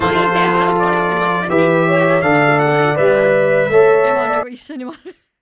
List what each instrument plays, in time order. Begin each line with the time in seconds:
0.00 tuba F3, trombone F4, horn A4, trumpet C5
0.78 trumpet D5
1.48 tuba E3, trombone G4, horn B4, trumpet E5
1.86 horn C#5
2.22 tuba D3, trombone A4, horn D5, trumpet F5
2.59 trumpet F#5
2.95 tuba G3, trombone B4, trumpet E5
3.67 tuba A3, trombone A4, horn C#5
4.27 horn D5